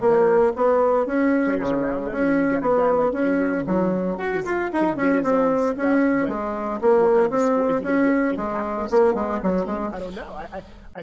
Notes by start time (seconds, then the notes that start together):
0.00 A#3
0.55 B3
1.06 C#4
1.59 C#3
2.11 C#4
2.60 B3
3.12 C#4
3.66 F#3
4.17 F#4
4.44 F4
4.72 D#4
4.96 C#4
5.23 C4
5.76 C#4
6.28 G#3
6.81 A#3
7.29 C4
7.82 C#4
8.36 G#3
8.91 A#3
9.14 G#3
9.42 F#3
9.65 G#3